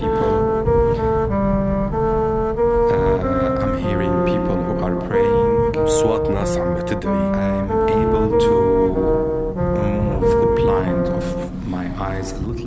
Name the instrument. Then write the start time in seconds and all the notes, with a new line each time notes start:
bassoon
0.00 A3
0.64 A#3
0.95 A3
1.28 G3
1.91 A3
2.55 A#3
3.21 C4
3.80 F3
5.11 A#3
5.72 D#3
6.38 F3
7.03 G3
7.67 A3
8.29 A#3
8.91 D#3
9.54 F3
10.19 A#3
10.85 F3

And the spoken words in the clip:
people uh, I'm hearing people who are praying صوت ناس عم تدعي I'm able to move the blind of my eyes a little